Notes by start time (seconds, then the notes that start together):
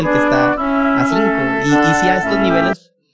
0.00 B3 D4 G#4 D5
0.31 F#4
0.56 C#4 E4 E5
1.09 A3 A4
1.64 D3 D4 F#5
2.21 A2 C#4 E5
2.48 G4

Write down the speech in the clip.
el que está a 5. Y, y sí a estos niveles